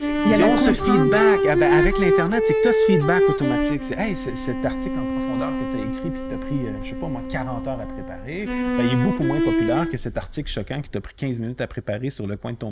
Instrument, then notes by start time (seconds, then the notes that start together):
viola
0.00 D4
0.78 G4
1.53 F4
1.90 G4
2.31 A4
3.01 G4
3.41 D4
3.77 C4
8.45 B3
9.20 E4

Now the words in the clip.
Il y a ils ont ce feedback. Ah, ben, avec l'Internet, c'est que tu as ce feedback automatique. C'est, hey, cet article en profondeur que tu as écrit puis qui t'a pris, euh, je sais pas moi, 40 heures à préparer, ben, il est beaucoup moins populaire que cet article choquant qui t'a pris 15 minutes à préparer sur le coin de ton